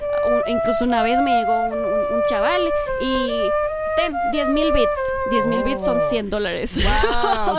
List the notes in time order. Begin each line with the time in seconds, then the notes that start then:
0.00 D5
0.42 E5
0.87 F5
1.70 D5
2.86 C5
3.27 D5
3.67 D#5
4.12 F5
4.32 D#5
4.53 D5
4.95 C5
5.80 D5